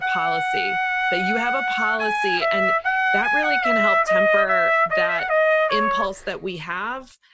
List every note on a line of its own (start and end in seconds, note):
0.00 1.99 F#5
1.99 2.40 G#5
2.40 2.81 E5
2.84 3.23 F#5
3.23 3.43 G#5
3.43 3.63 F#5
3.64 4.04 E5
4.06 4.47 D#5
4.48 4.88 E5
4.90 5.08 D#5
5.08 5.18 E5
5.19 5.29 F#5
5.29 5.69 D#5
5.69 6.10 C#5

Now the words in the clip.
policy, that you have a policy. And that really can help temper that impulse that we have